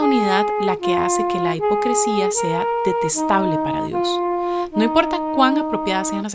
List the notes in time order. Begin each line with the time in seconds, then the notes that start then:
0.00 G#4
0.78 F4
1.58 G#4
2.33 A#4
3.12 D#4
3.89 F4
4.69 D#4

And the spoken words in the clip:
unidad la que hace que la hipocresía sea detestable para Dios. No importa cuán apropiadas sean las